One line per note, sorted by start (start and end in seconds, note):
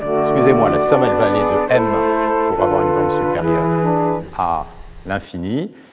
0.00 0.86 D3
0.00 0.86 A3
0.00 1.29 F#4
0.00 1.67 D5
0.86 1.68 B3
0.86 1.71 D4
1.29 1.67 G#4
1.67 2.52 A3
1.67 2.54 E4
1.67 3.36 A4
1.67 2.52 C5
2.54 3.38 D3
2.54 3.38 F4
2.54 4.25 B4
3.38 4.22 E3
3.38 3.81 E4
3.38 4.23 G#4
3.81 4.23 D4